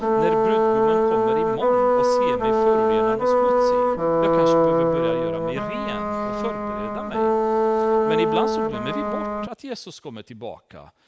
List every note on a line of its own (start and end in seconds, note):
0.00 1.58 A3
1.59 2.38 B3
2.39 3.18 A3
3.18 3.96 B3
3.96 5.54 E3
5.54 7.12 G#3
7.12 8.70 A3
8.71 9.47 G#3